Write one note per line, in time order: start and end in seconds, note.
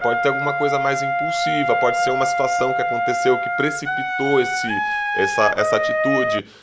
0.00 3.85 F5
3.85 4.68 F#5
4.68 5.54 G#5
5.57 6.39 D#5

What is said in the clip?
Pode ter alguma coisa mais impulsiva, pode ser uma situação que aconteceu que precipitou esse, essa, essa atitude.